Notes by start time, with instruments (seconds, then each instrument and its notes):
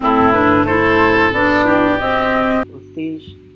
0.00 bassoon A2, clarinet C4, oboe E4, flute A4
0.32 clarinet D4, flute B4
0.63 bassoon A3, clarinet E4, oboe A4, flute C5
1.32 bassoon B3, clarinet D4, flute D5
1.65 oboe G4
1.98 clarinet C4, bassoon C4, flute D#5